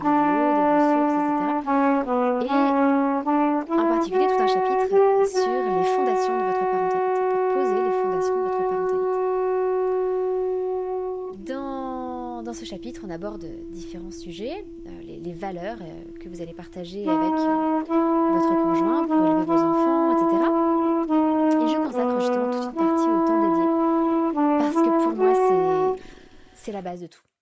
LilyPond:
\new Staff \with { instrumentName = "saxophone" } { \time 4/4 \tempo 4 = 74 d'2 cis'8 b8 cis'4 | d'8 e'8 fis'4 g'8 fis'4.~ | fis'1~ | fis'2 e'2~ |
e'1~ | e'4 dis'4 e'4. dis'8 | e'2 dis'4 b4 | e'2 d'8 e'8 fis'4 | }